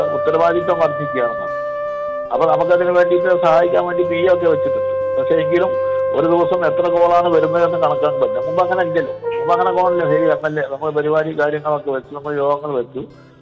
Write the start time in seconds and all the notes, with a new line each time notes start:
0.00 D5
2.32 C5
9.22 A#4
9.82 C5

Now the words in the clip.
ഉത്തരവാദിത്വം വർദ്ധിക്കുകയാണെന്നാണ്. അപ്പൊ നമുക്കതിന് വേണ്ടിയിട്ട് സഹായിക്കാൻ വേണ്ടി ബി ഒക്കെ വെച്ചിട്ടുണ്ട്. പക്ഷേ എങ്കിലും ഒരു ദിവസം എത്ര കോളാണ് വരുന്നതെന്ന് കണക്കാൻ പറ്റില്ല. മുമ്പ് അങ്ങനെ ഇല്ലല്ലോ. മുമ്പ് അങ്ങനെ കോണില്ല ശരി എം എൽ എ നമ്മൾ പരിപാടി കാര്യങ്ങളൊക്കെ വെച്ചു നമ്മൾ യോഗങ്ങൾ വെച്ചു.